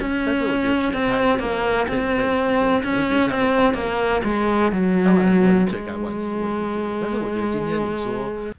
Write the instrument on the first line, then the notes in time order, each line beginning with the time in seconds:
cello
0.00 C#4
0.93 C4
1.39 A#3
1.87 C4
2.83 C#4
3.30 C4
3.74 A#3
4.24 G#3
4.71 F#3
5.70 G#3